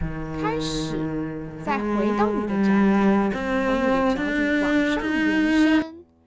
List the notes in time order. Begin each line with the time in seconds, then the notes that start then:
0.01 D#3
1.66 G#3
2.48 G3
3.33 C4
4.16 D4
5.00 D#4